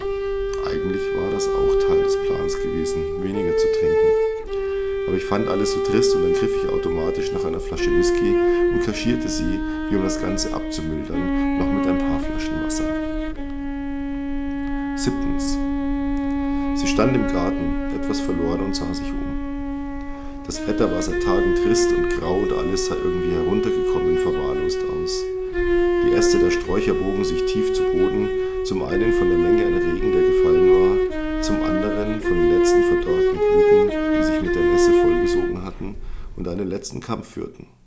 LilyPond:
\new Staff \with { instrumentName = "viola" } { \time 4/4 \tempo 4 = 54 g'2. a'4 | g'2. f'4 | dis'2 cis'4 dis'4 | cis'1~ |
cis'2~ cis'8 dis'8 f'4 | fis'2. f'4 | fis'2 f'4 fis'4 | dis'4 f'8. fis'16 gis'8 dis'8 f'4 | }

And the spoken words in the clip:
Eigentlich war das auch Teil des Plans gewesen, weniger zu trinken aber ich fand alles so trist und dann griff ich automatisch nach einer Flasche Whisky und kaschierte sie, wie um das Ganze abzumildern, noch mit ein paar Flaschen Wasser. Siebtens. Sie stand im Garten, etwas verloren und sah sich um. Das Wetter war seit Tagen trist und grau und alles sah irgendwie heruntergekommen, verwahrlost aus. Die Äste der Sträucher bogen sich tief zu Boden, zum einen von der Menge an Regen, der gefallen war, zum anderen von den letzten verdorrten Blüten, die sich mit der Nässe vollgesogen hatten und einen letzten Kampf führten,